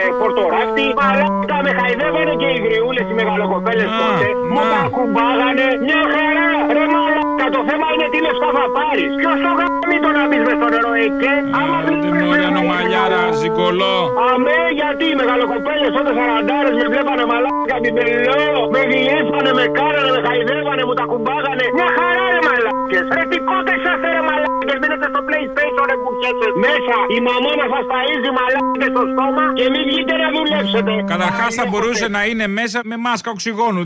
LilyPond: \new Staff \with { instrumentName = "bassoon" } { \time 4/4 \tempo 4 = 61 b8 a8 g8 fis8 e4 fis4 | b4 cis'4 d'2 | b4 cis'4 d'4 cis'4 | d'4 a4 b4 cis'4 |
d'2 d2~ | d2 b4 c'4~ | c'2 b2~ | b4 c'2 g4 | }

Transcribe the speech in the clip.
Πορτοράφτη. Μαλάκα με χαϊδεύανε και οι γριούλες, οι μεγαλοκοπέλες Να, τότε. Μου να. τα κουμπάγανε. Μια χαρά. Ρε μαλάκα, το θέμα είναι τι λεφτά θα πάρεις. Ποιος το γάμι το να μπεις μες στο νερό, ε, και. Άμα Άντε μωρέ ανομαλιάρα, ζυγκολό. Αμέ, γιατί οι μεγαλοκοπέλες τότε σαραντάρες με βλέπανε μαλάκα μπιμπελό, με γλύφανε, με κάνανε, με χαϊδεύανε, μου τα κουμπάγανε. Μια χαρά ρε μαλάκες. Ρε τι κότες είσαστε ρε μαλάκες. Μείνετε στο PlayStation ρε μπουχέσαι. Μέσα η μαμώνα σα ταΐζει μαλάκες στο στόμα και μην βγείτε να δουλέψετε. Καταρχάς θα μπορούσε να είναι μέσα με μάσκα οξυγόνου.